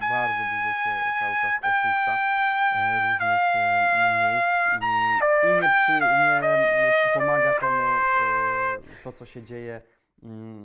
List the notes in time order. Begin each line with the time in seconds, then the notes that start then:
0.00 G#5
1.62 G5
3.19 F5
4.80 A#5
5.20 D5
5.61 G5
6.00 F5
6.41 D#5
7.19 D5
7.61 C5